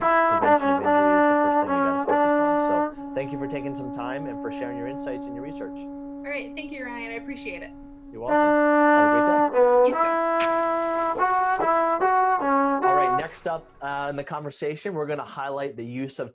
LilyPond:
\new Staff \with { instrumentName = "trombone" } { \time 4/4 \tempo 4 = 145 e'4 d'8 cis'8 d'2 | cis'4 d'2 cis'4~ | cis'1~ | cis'1~ |
cis'1 | d'2. b4 | e'2. fis'4 | e'4 fis'4 cis'4 fis'4 | }